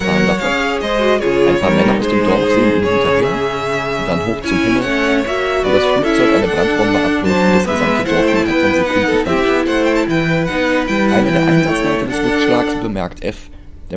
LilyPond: <<
  \new Staff \with { instrumentName = "violin" } { \time 4/4 \tempo 4 = 149 fis''4 f''4 dis''4 cis''4~ | cis''4 c''2 cis''4 | e''2. gis''4 | fis''4 e''4 d''4 e''4 |
fis''2 a''4 e''4 | fis''8 g''16 a''16 g''4 fis''4 e''4 | fis''8 g''16 a''16 g''4 fis''4 g''8 fis''8 | g''2 fis''2 | }
  \new Staff \with { instrumentName = "violin" } { \time 4/4 cis''2 c''4 gis'4 | ais'4 gis'2.~ | gis'2. cis''4~ | cis''2 b'4 a'4~ |
a'2 c''4 b'4 | c''4 b'4. a'8 g'4 | c''4 b'2.~ | b'4 cis''4 a'2 | }
  \new Staff \with { instrumentName = "viola" } { \time 4/4 ais'4 gis'4. fis'8 f'4 | dis'2. cis'4~ | cis'2. e'4 | cis'4 fis'2 e'4 |
d'2. b4 | e'2 dis'4 e'4~ | e'2 dis'4 e'4~ | e'2 d'2 | }
  \new Staff \with { instrumentName = "cello" } { \time 4/4 fis4 cis'4 gis4 cis4 | g4 gis4 gis,4 cis4~ | cis2. cis'4 | a4 ais4 b4 cis'4 |
d'2 fis4 gis4 | a4 b2 c'8 b8 | a4 e4 b4 g4 | e4 a4 d'2 | }
>>